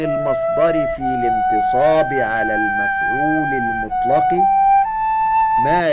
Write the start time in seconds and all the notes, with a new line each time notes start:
0.00 E5
0.97 F#5
1.93 G5
3.87 F#5
4.36 G5
4.83 A5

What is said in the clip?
المصدر في الانتصاب على المفعول المطلق. ما